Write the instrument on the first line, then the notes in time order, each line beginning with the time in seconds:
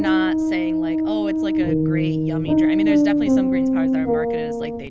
tuba
0.00 D#4
1.63 D#3
2.47 D#4
2.86 D4
3.25 C4
4.05 A#3